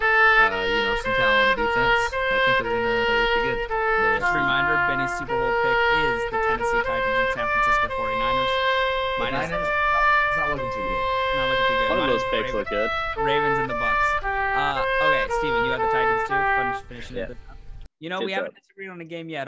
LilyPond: \new Staff \with { instrumentName = "oboe" } { \time 4/4 \tempo 4 = 114 a'4 ais'4 c''4 ais'4 | c''4 ais'2 a'4 | f'2 ais'2 | a'8 ais'8 c''4 d''4 c''4~ |
c''2 d''2 | c''1 | e''4 a'4 d''4 g'4 | c''4 ais'4 a'4 g'4 | }